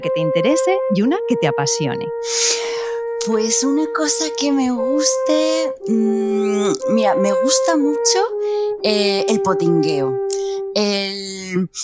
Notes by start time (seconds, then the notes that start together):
0.00 C5
1.03 A#4
4.75 C5
5.80 G4
6.80 C5
7.79 A#4
8.28 G#4
8.78 G4